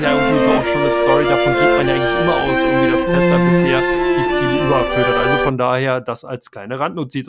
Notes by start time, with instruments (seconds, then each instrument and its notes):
0.00 cello A3, viola C4, violin C5 F5
0.33 violin D#5
0.60 cello A#3, viola F4, violin A#4 D5
1.22 violin D5 F5
1.53 cello A3, violin C5
1.81 cello A#3, violin D5 G5
2.45 cello C4, viola E4, violin C5
3.06 cello F3, viola F4, violin A5
3.65 cello F4
3.97 cello E4
4.28 cello D4, violin D5
4.58 cello C4
4.87 cello B3, viola G4, violin G5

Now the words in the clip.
ja irgendwie so auch schon eine Story, davon geht man ja eigentlich immer aus, irgendwie, dass Tesla bisher die Ziele übererfüllt hat. Also von daher das als kleine Randnotiz.